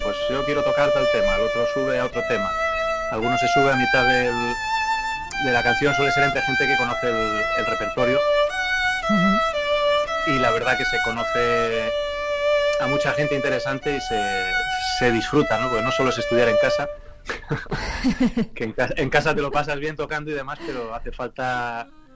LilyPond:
\new Staff \with { instrumentName = "violin" } { \time 4/4 \tempo 4 = 113 d''1 | e''2 f''4 g''4 | a''2 g''4 f''4 | g''4 e''2 d''4 |
fis''4 e''4 d''4 e''4 | fis''4 e''4 d''2~ | d''2 fis''2~ | fis''4 e''4. d''4. | }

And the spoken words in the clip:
Pues yo quiero tocar tal tema, el otro sube a otro tema. Algunos se sube a mitad del- de la canción, suele ser entre gente que conoce el- el repertorio y la verdad que se conoce a mucha gente interesante y se, se disfruta, ¿no? Porque no solo es estudiar en casa, que en, ca- en casa te lo pasas bien tocando y demás, pero hace falta